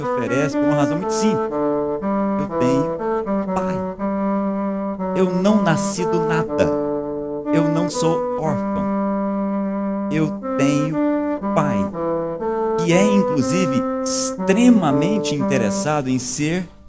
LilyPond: \new Staff \with { instrumentName = "bassoon" } { \time 4/4 \tempo 4 = 121 b8 cis'8 d'4 a4 d4 | g4 e4 a8 g8 fis4 | g2 fis4 g4 | a4 d2 d'4 |
b4 g2.~ | g4 c'4 d'4 g4 | e4 a4 b4 c'4~ | c'4 fis4 d4 g4 | }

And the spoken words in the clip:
oferece por uma razão muito simples eu tenho pai. Eu não nasci do nada. Eu não sou órfão. Eu tenho pai. Que é, inclusive, extremamente interessado em ser